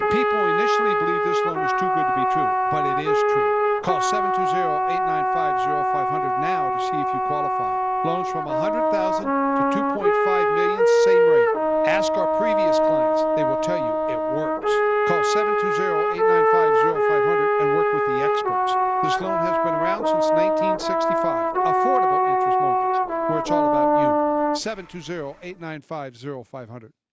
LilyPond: \new Staff \with { instrumentName = "trombone" } { \time 4/4 \tempo 4 = 78 gis'2 fis'2 | gis'4 fis'2.~ | fis'2. dis'4 | cis'4 gis'4 ais'4 dis'4~ |
dis'2. gis'4~ | gis'4 a'4 gis'2 | fis'4 e'4 dis'4 e'4 | fis'2 e'8 d'4. | }